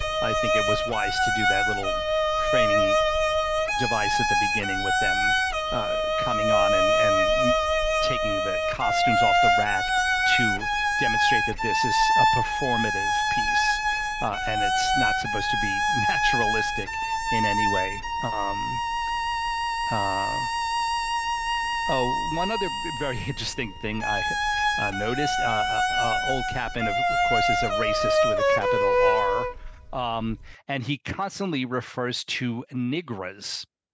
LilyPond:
\new Staff \with { instrumentName = "violin" } { \time 4/4 \tempo 4 = 65 dis''4 fis''4 dis''2 | gis''4 fis''4 dis''2~ | dis''4. f''4 fis''4 gis''8~ | gis''8 a''4 gis''2 fis''8~ |
fis''8 gis''4.~ gis''16 a''4~ a''16 ais''8~ | ais''1~ | ais''2 gis''4 fis''4~ | fis''4 f''4 dis''8. cis''16 b'4 | }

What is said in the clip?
I think it was wise to do that little framing device at the beginning with them uh, coming on and and taking the costumes off the rack to demonstrate that this is a performative piece uh, and it's not supposed to be naturalistic in any way. Um, uh, Oh, one other very interesting thing I uh, noticed: uh, uh, uh, Old Cap'n, of course, is a racist with a capital R, um, and he constantly refers to nigras,